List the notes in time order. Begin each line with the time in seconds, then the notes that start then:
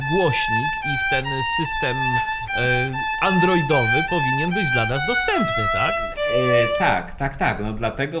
0.00 A5
0.82 G5
1.23 A#5
1.64 A5
2.47 G5
2.92 A5
3.69 G5
4.07 A5
4.50 G5
4.94 F#5
5.32 E5
6.16 D5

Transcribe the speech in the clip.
głośnik i w ten system e, androidowy powinien być dla nas dostępny, tak? E, tak, tak, tak. No dlatego